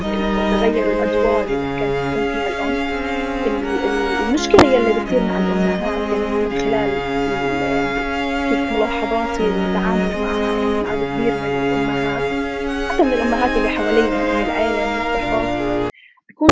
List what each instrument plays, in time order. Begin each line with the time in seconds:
0.00 cello G3, viola D#4, violin A#4 D#5
0.72 cello G#3, violin G#4 C5
1.47 cello C#3, viola C#4, violin F5
2.18 cello C#4
2.89 cello C4
3.63 cello A#3, violin A#4 F#5
4.34 cello G#3, violin F4 F5
5.05 cello F#3, violin A#4 D#5
5.79 cello G#3, viola C4, violin G#4
6.49 cello C#3, viola C#4, violin F5
7.98 cello C#4
8.67 cello A#3, violin A#4
9.38 cello F#3, violin D#5
10.12 cello G#3, viola C4, violin G#4
10.85 cello C#3, viola C#4, violin F5
12.30 cello C#4
12.66 violin F#5
13.01 cello C4, viola D#4, violin G#5
13.72 cello A#3, violin C5 F#5
14.10 cello G#3, violin F5
14.46 cello A#3, violin A#4
15.19 cello A#2, viola D4
15.58 violin G#4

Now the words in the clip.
ال- أو تغير الأدوار اللي يمكن تقوم فيها الأم ال- ال- المشكلة يلي بتصير مع الأمهات يعني من خلال ال- كيف ملاحظاتي وتعاملي مع عدد كبير من الأمهات حتى من الأمهات اللي حوالي يعني من العيلة من الصحبات بيكون